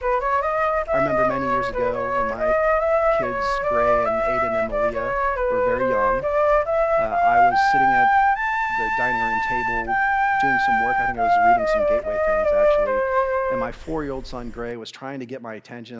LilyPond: \new Staff \with { instrumentName = "flute" } { \time 4/4 \tempo 4 = 140 b'8 cis''8 dis''4 e''8 dis''8 cis''4 | b'8 cis''4 dis''4 e''4 cis''8~ | cis''8 d''4 e''4. d''8 cis''8~ | cis''8 b'4 c''4 d''4 e''8~ |
e''8 f''4 g''2 a''8~ | a''2. g''4~ | g''2 f''4 dis''8 d''8 | dis''4 d''4 c''2 | }